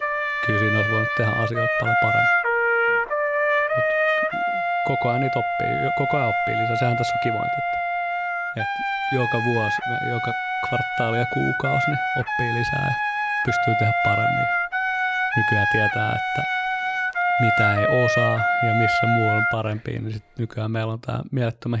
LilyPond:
\new Staff \with { instrumentName = "trumpet" } { \time 4/4 \tempo 4 = 98 d''2~ d''8 dis''8 f''4 | ais'4 d''4 dis''4 f''4~ | f''1~ | f''2 g''4 gis''4 |
fis''2. f''8 fis''8 | gis''2 f''2 | fis''4 gis''4 fis''2 | f''4 dis''4 f''2 | }